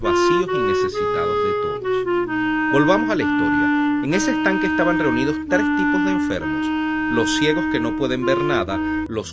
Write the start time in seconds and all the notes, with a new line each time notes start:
0.02 F4
0.44 F#4
0.91 G#4
1.81 F#4
2.04 F4
2.26 D#4
3.17 D4
4.08 D#4
5.46 D4
6.38 D#4
8.18 F4
8.66 D#4